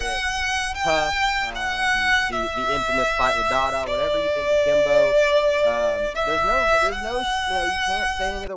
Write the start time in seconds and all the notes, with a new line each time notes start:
0.00 F#5
0.74 G5
1.55 F#5
2.31 E5
3.86 D5
6.15 E5
6.91 F#5